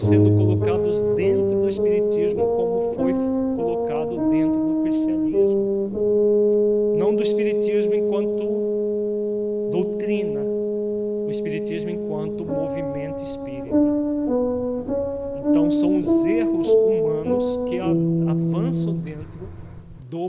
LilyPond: \new Staff \with { instrumentName = "tuba" } { \time 4/4 \tempo 4 = 101 gis,4 gis4 g4 gis4 | ais4 c'4 ais4 dis'4~ | dis'4 g4 gis2~ | gis1~ |
gis1~ | gis4 cis'2 d'4 | b4 cis'4 d'4 e'4 | a4 b4 e2 | }